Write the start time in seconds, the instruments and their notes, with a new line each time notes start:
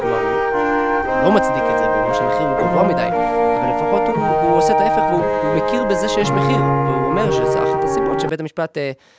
0.00 double bass D#4, trombone G4, flute A#4 G5
0.52 double bass D4, trombone F4
1.05 double bass C4, trombone D#4, flute C5
1.57 double bass A#3
2.06 double bass G#3, flute F5
2.61 double bass F3
3.10 double bass A#3, trombone D4, flute A#4
4.15 double bass D#3, trombone D#4, flute G5
5.18 double bass G#3, flute G#4 C5
6.22 double bass C#3, trombone F4, flute A#4
7.24 double bass D#3, trombone D#4, flute G4
7.81 trombone C#4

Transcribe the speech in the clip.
כלומר, הוא, הוא, הוא לא מצדיק את זה, והוא אומר שהמחיר הוא גבוה מדי, אבל לפחות הוא, הוא עושה את ההפך, והוא מכיר בזה שיש מחיר, והוא אומר שזו אחת הסיבות שבית המשפט אה,